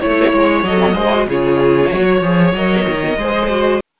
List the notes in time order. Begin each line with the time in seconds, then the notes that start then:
0.00 A3 E4 C#5
0.33 G#3
0.63 F#3 A4 D#5
0.94 G#3 G#4 C5
1.11 F#4
1.26 C#3 F4 G#4 C#5
1.90 F#3 F#4 C#5
2.21 F3 G#4
2.53 F#3 A#4 D#5
2.87 D#3
3.17 G#3 G#4 C5
3.49 F#4